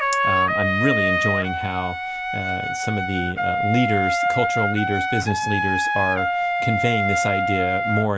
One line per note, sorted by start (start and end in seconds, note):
0.00 0.48 C#5
0.48 1.43 D#5
1.43 3.34 F#5
3.36 4.75 F5
4.75 5.23 F#5
5.25 6.16 G#5
6.16 8.06 F5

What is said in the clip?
um, I'm really enjoying how uh, some of the uh, leaders, cultural leaders, business leaders are conveying this idea more